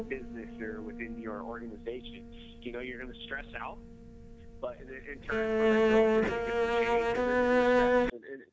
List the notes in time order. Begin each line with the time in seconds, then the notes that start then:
0.00 A#3
5.30 A3
6.28 A#3
7.15 B3